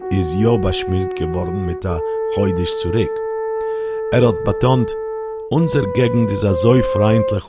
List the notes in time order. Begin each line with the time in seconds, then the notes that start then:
0.00 F#4
1.86 A4
5.55 B4
6.46 C5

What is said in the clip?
ist ja beschmiert geworden mit der Heudisch zurück. Er hat betont, unser Gegend ist so freundlich